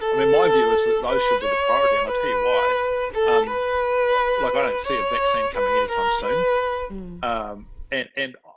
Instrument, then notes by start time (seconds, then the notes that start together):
violin
0.00 A4
1.08 B4
1.41 C#5
2.07 B4
3.14 A4
3.46 B4
4.84 C#5
5.54 B4
5.88 A#4
6.22 B4